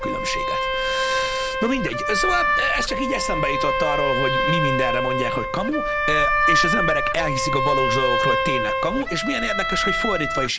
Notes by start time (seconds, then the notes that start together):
0.00 C5
1.92 D5
2.88 C5
5.71 D5
7.16 C5
9.05 E5